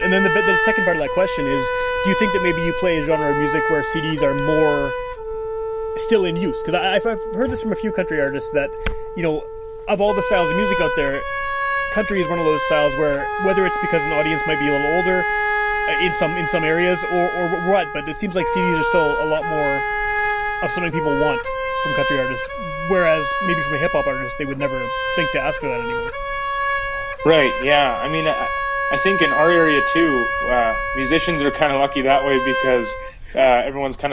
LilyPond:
\new Staff \with { instrumentName = "oboe" } { \time 4/4 \tempo 4 = 58 a'4 b'2 a'4 | b'4 a'2.~ | a'4.~ a'16 b'4 cis''4 c''16~ | c''8. gis'2.~ gis'16~ |
gis'4.~ gis'16 ais'4 gis'4~ gis'16~ | gis'16 ais'8 c''4 cis''2 c''16~ | c''8. ais'8 cis''4 c''8 cis''4~ cis''16~ | cis''2. c''4 | }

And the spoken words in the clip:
And then the, the second part of that question is, do you think that maybe you play a genre of music where CDs are more still in use? Because I've, I've heard this from a few country artists that, you know, of all the styles of music out there, country is one of those styles where whether it's because an audience might be a little older uh, in some in some areas or or what, but it seems like CDs are still a lot more of something people want from country artists, whereas maybe from a hip hop artist they would never think to ask for that anymore. Right. Yeah. I mean, I, I think in our area too, uh, musicians are kind of lucky that way because uh, everyone's kind